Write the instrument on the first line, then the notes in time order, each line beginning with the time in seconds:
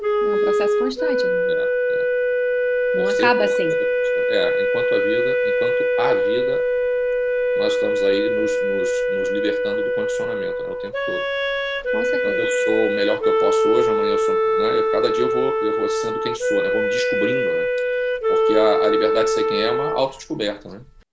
clarinet
0.00 G#4
0.95 B4
10.93 C#5
11.84 B4
13.20 A4
16.39 B4
18.21 A4